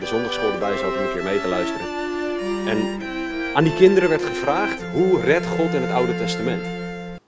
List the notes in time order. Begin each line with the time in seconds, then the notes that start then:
0.00 B3 G4 D5 G5
0.58 C4 C5 E5
1.17 C#4 E5 A5
1.49 E4
1.79 D4 F4 D5
2.38 G3 A#5
2.98 C4 E4 C5 G5
3.29 A#3
3.59 A3 F4 A5
3.92 A#3
4.20 C4 G5
4.48 E4
4.76 F3 A4 F5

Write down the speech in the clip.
de zondagschool erbij zat om een keer mee te luisteren. En aan die kinderen werd gevraagd: hoe redt God in het Oude Testament?